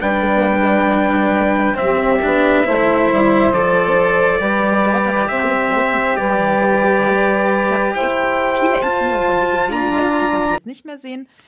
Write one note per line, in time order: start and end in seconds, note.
0.00 1.74 G3
0.00 1.74 D4
0.00 1.77 B4
0.00 1.77 G5
1.74 2.18 C4
1.74 2.65 G4
1.74 3.53 E5
2.21 2.67 B3
2.21 2.64 D4
2.64 3.11 A3
2.64 3.52 E4
2.64 4.39 C5
3.12 3.51 G3
3.51 4.40 F3
3.51 4.40 A4
3.51 5.28 D5
4.39 5.28 G3
4.39 8.81 G4
4.39 5.27 B4
5.28 6.18 C4
5.28 6.17 C5
5.28 6.16 E5
6.16 7.94 G3
6.16 7.94 B4
6.16 7.92 D5
7.94 8.81 E4
7.94 9.71 C5
7.94 8.82 G5
8.81 9.69 F4
8.81 10.58 F4
8.81 9.70 A5
9.69 10.57 D4
9.69 10.58 D5
9.69 10.58 A#5